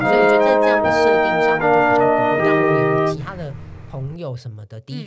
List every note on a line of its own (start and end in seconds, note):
0.00 0.83 G#3
0.00 1.58 D#4
0.00 0.81 C5
0.00 0.39 F5
0.39 0.59 G5
0.61 0.80 G#5
0.81 2.37 A#3
0.81 3.14 A#4
0.81 1.60 G5
1.60 2.38 D4
1.60 1.99 F5
1.99 3.16 D#5
2.37 3.15 D#3
2.37 3.16 G4